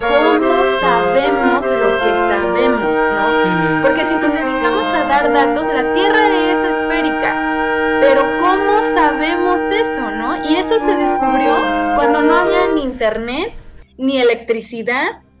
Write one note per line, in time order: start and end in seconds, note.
0.00 0.37 A#3
0.00 0.20 A#4
0.00 0.39 C#5
0.00 0.41 F5
0.20 0.40 G#4
0.37 0.77 C4
0.37 0.79 G4
0.37 1.21 C5
0.37 0.82 E5
0.79 1.20 F3
0.79 1.19 G#4
0.79 1.60 F5
1.20 1.60 C#4
1.20 1.40 G4
1.20 1.61 A#4
1.40 1.60 F4
1.60 1.79 C4
1.60 2.00 G4
1.60 2.41 C5
1.60 1.99 E5
1.79 1.98 A#3
1.98 2.38 A3
1.98 2.80 F4
1.98 2.39 F5
2.39 2.79 A#3
2.39 4.39 A#4
2.39 2.79 D5
2.80 3.98 D#3
2.80 5.20 D#4
2.80 4.78 G5
3.98 4.18 D#4
4.20 4.40 D4
4.39 4.59 C4
4.39 5.19 C5
4.59 4.79 A#3
4.78 5.20 G#3
4.78 5.58 F5
5.20 5.60 A#3
5.20 5.59 D4
5.20 11.20 A#4
5.59 10.40 D#3
5.59 10.79 D#4
5.59 10.59 G5
10.42 10.78 D#4
10.62 10.99 G#5
10.78 11.18 D4
10.78 11.19 F4
10.99 11.59 G5
11.18 11.38 C4
11.18 11.98 D#4
11.18 12.00 C5
11.43 11.62 A#3
11.61 11.99 G#3
11.61 12.18 F5
11.98 12.39 A#3
11.98 12.38 D4
11.98 12.80 A#4
12.18 12.78 D#5
12.43 12.83 D#3
12.43 12.83 G4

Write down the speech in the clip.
cómo sabemos lo que sabemos, ¿no? Porque si nos dedicamos a dar datos, la Tierra es esférica, pero ¿cómo sabemos eso, no? Y eso se descubrió cuando no había ni internet, ni electricidad,